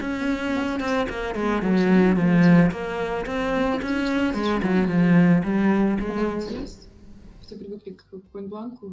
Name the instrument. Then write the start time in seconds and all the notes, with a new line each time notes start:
cello
0.00 C#4
0.80 C4
1.09 A#3
1.34 G#3
1.62 F#3
2.16 F3
2.71 A#3
3.26 C4
3.82 C#4
4.34 G#3
4.63 F#3
4.87 F3
5.43 G3
5.99 G#3